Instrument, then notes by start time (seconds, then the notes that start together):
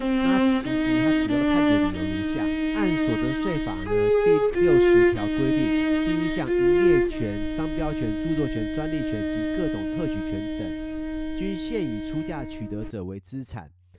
viola
0.00 C4
0.64 D#4
1.28 D4
1.93 D#4
3.85 G#4
4.54 F4
5.15 D#4
6.47 F4
7.10 D#4